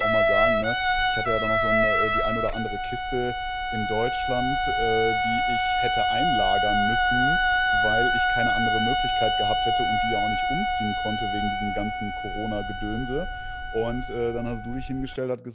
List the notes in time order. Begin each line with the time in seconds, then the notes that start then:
0.00 E5
0.63 F#5
1.25 E5
2.52 F#5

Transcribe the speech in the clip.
auch mal sagen. Ne? Ich hatte ja dann noch so eine, äh, die ein oder andere Kiste in Deutschland, äh, die ich hätte einlagern müssen, weil ich keine andere Möglichkeit gehabt hätte und die ja auch nicht umziehen konnte wegen diesem ganzen Corona-Gedönse. Und äh, dann hast du dich hingestellt,